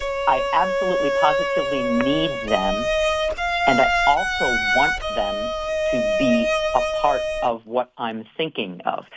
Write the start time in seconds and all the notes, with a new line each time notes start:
0.00 C#5
2.47 D#5
3.37 F5
4.16 F#5
5.01 D#5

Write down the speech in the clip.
I absolutely positively need them. And I also want them to be a part of what I'm thinking of.